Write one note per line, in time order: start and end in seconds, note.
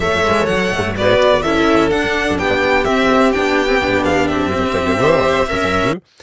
0.00 0.23 A3
0.00 0.95 A4
0.00 0.96 C#5
0.00 0.45 E5
0.23 0.47 G#3
0.45 0.71 F#3
0.45 0.93 F#5
0.71 0.95 A3
0.95 1.43 B3
0.95 1.42 F#4
0.95 1.43 B4
0.95 1.42 D5
1.42 1.91 C#4
1.42 1.91 E4
1.42 2.38 A4
1.42 1.89 E5
1.89 2.38 D4
1.89 2.85 D4
1.89 2.37 F#5
2.38 2.85 B3
2.38 4.99 G4
2.38 2.84 G5
2.84 3.33 C4
2.84 3.31 E5
3.31 4.30 B3
3.31 3.67 D4
3.31 4.03 G5
3.67 3.79 C4
3.81 4.52 D4
4.04 4.27 F5
4.27 5.49 C4
4.27 5.93 E5
4.52 4.99 C4
4.99 5.47 G4
4.99 5.47 C5
5.47 5.93 C#4
5.47 5.93 A#4
5.47 5.93 E5